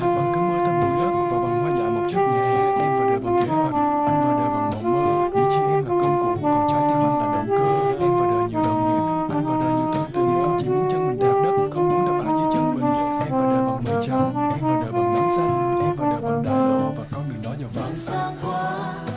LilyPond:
\new Staff \with { instrumentName = "saxophone" } { \time 4/4 \tempo 4 = 113 f'1 | g'2 f'8 dis'8 d'4~ | d'4 f'4 g'4 f'4 | d'2 g'4 f'4 |
dis'4. d'16 dis'4~ dis'16 f'4 | fis'4 g'4 f'4 dis'4 | d'4 c'4 ais8 c'8 d'8 dis'8 | f'2 d'8 ais8 c'4 | }